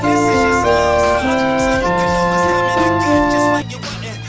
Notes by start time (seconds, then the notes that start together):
0.00 D4 F4 A4 F5
0.31 C4
0.62 A#3 D5 G5
1.21 C4 E4 C5
1.81 F3 F4 A5
2.44 F4
2.75 E4
3.03 D4 D5